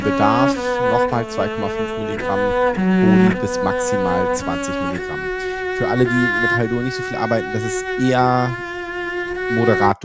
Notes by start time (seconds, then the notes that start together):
0.01 C#4
0.55 B3
1.09 A3
2.20 B3
2.76 F#3
3.33 B3
4.40 C#4
4.96 F#4
6.05 F4
6.60 F#4
8.25 F4
9.35 F#4